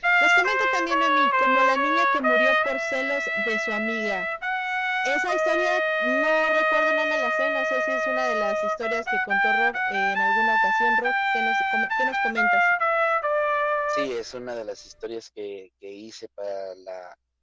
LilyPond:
\new Staff \with { instrumentName = "trumpet" } { \time 4/4 \tempo 4 = 136 f''4 c''4 cis''4 c''4 | cis''4 dis''4 e''2~ | e''2 fis''2 | dis''1~ |
dis''1 | e''8 fis''8 g''4 fis''8 g''8 a''4~ | a''4 g''2 a''8 g''8 | f''4 e''4 d''2 | }